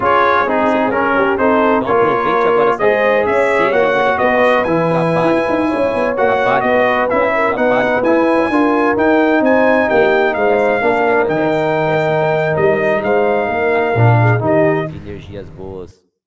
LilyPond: <<
  \new Staff \with { instrumentName = "trumpet" } { \time 4/4 \tempo 4 = 129 cis''4 gis'4 ais'4 c''4 | cis''2 dis''4 e''4 | fis''4 dis''4 gis''2~ | gis''4~ gis''16 fis''4 dis''4 e''8.~ |
e''16 fis''4 gis''2 g''8.~ | g''16 gis''4 g''4 f''4.~ f''16~ | f''16 g''2~ g''8. dis''4 | f''2. dis''4 | }
  \new Staff \with { instrumentName = "horn" } { \time 4/4 gis'2~ gis'8 g'8 a'4 | ais'2 c''4 cis''4~ | cis''4 b'2.~ | b'16 cis''2 b'4. ais'16~ |
ais'16 b'2 ais'4.~ ais'16~ | ais'16 c''4 g'4 c''4 ais'8.~ | ais'1 | c''4 ais'4. gis'8 g'4 | }
  \new Staff \with { instrumentName = "trombone" } { \time 4/4 f'4 dis'4 cis'4 dis'4 | f'2 gis'2 | fis'2 e'2~ | e'4~ e'16 fis'2 e'8.~ |
e'16 dis'4 e'4 f'4 dis'8.~ | dis'2.~ dis'16 d'8.~ | d'16 dis'2.~ dis'8.~ | dis'2 d'4 dis'4 | }
  \new Staff \with { instrumentName = "tuba" } { \time 4/4 cis'4 c'4 cis'4 c'4 | ais2 gis4 cis'4 | ais4 b4 e4~ e16 e'8 dis'16~ | dis'16 cis'8 b8 ais4 b4 cis'8.~ |
cis'16 b4 e'4 d'4 dis'8.~ | dis'16 c'4 ais4 gis4 ais8.~ | ais16 dis2~ dis8. g4 | gis4 ais4 ais,4 dis4 | }
>>